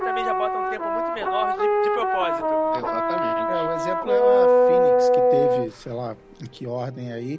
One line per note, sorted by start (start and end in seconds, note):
0.00 0.79 F#4
0.79 1.19 E4
1.24 1.58 F#4
1.58 1.98 G#4
2.01 2.21 F#4
2.21 2.40 E4
2.40 2.81 D#4
2.85 4.05 E4
4.05 5.67 B3